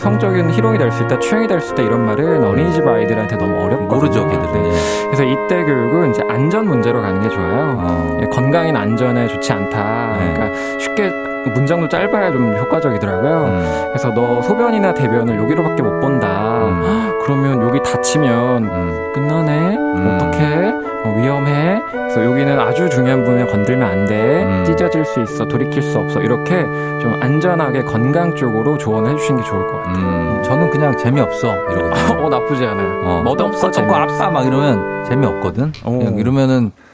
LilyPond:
<<
  \new Staff \with { instrumentName = "trumpet" } { \time 4/4 \tempo 4 = 54 ais'2 dis''4. cis''8 | c''2 ais'4 dis''4 | e''2.~ e''8. fis''16~ | fis''4.~ fis''16 e''8 d''8 cis''4 d''16~ |
d''8. e''4 fis''4 e''4 fis''16~ | fis''8. e''2 d''4~ d''16~ | d''2 cis''4 d''4 | e''8 d''8 cis''4 d''4 b'4 | }
  \new Staff \with { instrumentName = "horn" } { \time 4/4 f'2 ais'4 gis'8 g'8 | gis'2~ gis'8 g'8 gis'4~ | gis'2~ gis'8. b'4 cis''16~ | cis''8. b'8 a'8 gis'4 a'4 b'16~ |
b'8. a'2. d''16~ | d''4.~ d''16 cis''4 a'4~ a'16~ | a'2. fis'4 | b'4 a'2~ a'8 g'8 | }
  \new Staff \with { instrumentName = "trombone" } { \time 4/4 cis'4. c'8 ais4 dis'4~ | dis'2 cis'4 dis'4 | cis'2~ cis'8. e'4~ e'16~ | e'16 d'16 cis'16 d'4 e'2 fis'16~ |
fis'8. e'4 d'4 e'4 b'16~ | b'4.~ b'16 a'4 fis'4~ fis'16~ | fis'2 e'4 d'4 | e'2 d'2 | }
  \new Staff \with { instrumentName = "tuba" } { \time 4/4 ais,4 ais8 gis8 g8 f8 dis4 | gis2 ais4 c'4 | cis'2~ cis'8. gis4 a16~ | a8. b4 e4 a4 b16~ |
b8. cis'4 d'4 cis'4 b16~ | b16 a8 g4 a4 d4~ d16~ | d2 a4 b8 a8 | gis8 e8 a8 g8 fis8 d8 g4 | }
>>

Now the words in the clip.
성적인 희롱이 될수 있다. 추행이 될수 있다. 이런 말은 어린이집 음. 아이들한테 너무 어렵거든요. 모르죠, 걔들은. 네. 예. 그래서 이때 교육은 이제 안전 문제로 가는 게 좋아요. 어. 예, 건강인 안전에 좋지 않다. 네. 그러니까 쉽게 문장도 짧아야 좀 효과적이더라고요. 음. 그래서 너 소변이나 대변을 여기로밖에 못 본다. 음. 그러면 여기 다치면 음. 끝나네. 음. 어떻게 어, 위험해. 그래서 여기는 아주 중요한 부분을 건들면 안 돼. 음. 찢어질 수 있어. 돌이킬 수 없어. 이렇게 좀 안전하게 건강 쪽으로 조언을 해주시는 게 좋을 것 같아요. 음. 저는 그냥 재미없어 이러거든요. 어 나쁘지 않아요. 어. 멋없어. 똥꼬 아빠 막 이러면 재미없거든. 그냥 이러면은